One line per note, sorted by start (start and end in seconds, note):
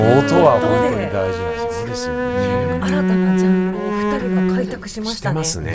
0.00 0.45 C#4
0.45 0.92 B3
0.93 1.87 A#3
1.87 2.80 B3
2.80 3.73 F#3
3.73 4.20 G#3
4.20 4.67 F#3